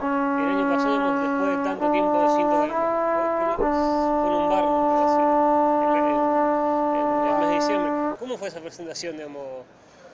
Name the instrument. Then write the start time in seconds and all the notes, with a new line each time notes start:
trombone
0.00 C#4
1.78 D4
2.68 E4
3.61 D4